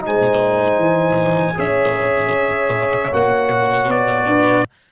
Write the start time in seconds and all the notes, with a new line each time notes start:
0.00 G#3 D#4 C5 G#5
0.77 E3
1.55 C#4 G#4 C#5 E5
3.12 A#3 F#4 F#5
3.87 B3 D5
4.25 D4 B4